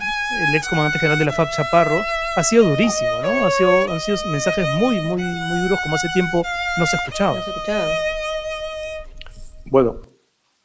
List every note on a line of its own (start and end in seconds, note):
0.00 0.62 G#5
0.62 1.27 F#5
1.29 2.58 E5
2.60 3.23 D#5
3.23 3.87 C#5
3.87 5.16 D#5
5.18 6.43 F#5
6.43 7.07 F5
7.11 9.04 D#5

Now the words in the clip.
el ex comandante general de la FAP Chaparro, ha sido durísimo, ¿no? Ha sido, han sido mensajes muy, muy, muy duros como hace tiempo no se escuchaba. No se escuchaban. Bueno,